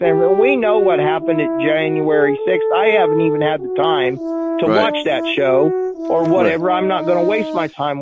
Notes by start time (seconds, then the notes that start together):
0.01 G4
0.62 F#4
1.18 E4
1.79 F#4
2.07 G#4
2.37 A4
3.58 F#4
4.15 E4
4.76 D4
5.07 E4
5.35 F#4
5.94 E4
6.51 D#4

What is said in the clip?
And we know what happened at January 6th. I haven't even had the time to Right. watch that show or whatever. I'm not going to waste my time